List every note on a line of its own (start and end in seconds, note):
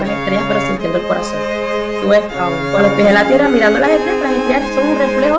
0.00 0.76 C#3
0.00 3.07 G#4
0.00 0.79 C#5
0.06 0.79 F5
0.78 2.30 G#3
0.78 2.31 C5
0.78 2.28 D#5
2.28 3.06 C#3
2.28 3.08 C#5
2.28 3.42 F5
3.06 3.82 C#4
3.06 3.83 C#4
3.06 4.59 G#4
3.44 3.82 F#5
3.83 4.59 C4
3.83 5.35 D#4
3.83 5.35 G#5
4.59 5.35 G#3
4.59 5.35 C5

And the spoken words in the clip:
las estrellas, pero sintiendo el corazón. Tú ves, con los pies en la tierra mirando las estrellas, pero las estrellas son un reflejo